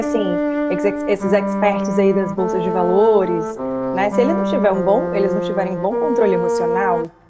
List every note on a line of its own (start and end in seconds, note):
0.00 1.17 D4
1.19 2.36 G3
2.36 3.53 A3
3.55 4.10 C3
4.10 4.69 G3
4.72 5.89 F3
5.90 7.05 A#3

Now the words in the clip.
assim, esses experts aí das bolsas de valores, né? Se eles não tiver um bom, eles não tiverem um bom controle emocional,